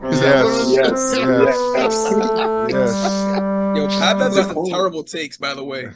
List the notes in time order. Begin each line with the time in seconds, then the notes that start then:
0.00 C3
0.89 C4
1.37 B3
1.79 A3
2.70 G3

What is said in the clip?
Is that what it was? Yes, Yes. yes. Yes. Yo, Pat Bev got some terrible takes, by the way.